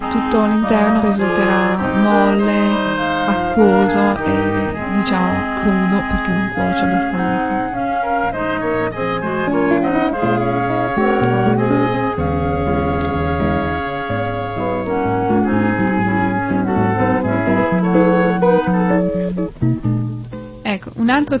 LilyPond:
<<
  \new Staff \with { instrumentName = "flute" } { \time 4/4 \tempo 4 = 101 gis'4 dis''4 d''4 dis''4~ | dis''4 f''2 dis''4~ | dis''2. f''4 | fis''4 f''4 dis''4 gis''4~ |
gis''8 fis''8 f''4. fis''4 gis''8~ | gis''8 f''2.~ f''8~ | f''4 fis''4 gis''2 | fis''4 e''4 fis''2 | }
  \new Staff \with { instrumentName = "oboe" } { \time 4/4 dis'2 gis'4 g'4 | c''2 ais'8 gis'8 g'4 | gis'1~ | gis'4. ais'8 c''8 cis''8 dis''8 c''8 |
cis''8 dis''8 c''8 cis''2 dis''8~ | dis''8 cis''2.~ cis''8~ | cis''2 gis'2 | a'4 gis'4 cis''4 b'8 a'8 | }
  \new Staff \with { instrumentName = "clarinet" } { \time 4/4 c'4 ais4 f'4 dis'8 d'8 | dis'2 d'4 dis'4 | c'2. cis'4 | dis'4 cis'4 dis'4 gis'8 fis'8 |
f'8 dis'8 gis'4. ais'4 gis'8~ | gis'1~ | gis'4 cis'4 dis'4 e'8 cis'8 | fis'8 dis'8 e'2 dis'4 | }
  \new Staff \with { instrumentName = "bassoon" } { \time 4/4 gis4 g4 f4 c'8 ais8 | gis8 g8 gis8 f8 ais4 dis4 | gis2. cis'4 | c'4 cis'4 gis8 ais8 c'8 gis8 |
ais8 c'8 gis8 cis'4 c'8 g8 c'8~ | c'8 cis'2.~ cis'8~ | cis'8 b8 ais4 c'4 cis'4~ | cis'8 c'8 cis'8 b8 a4 b4 | }
>>